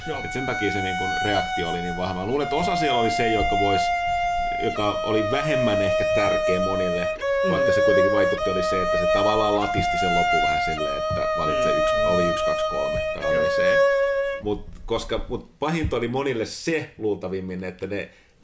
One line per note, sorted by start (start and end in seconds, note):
0.00 2.38 F#5
2.38 4.76 F5
4.76 7.16 D#5
7.20 8.38 C#5
8.38 9.58 D#5
9.61 10.77 F5
10.77 13.17 D#5
13.21 14.41 C#5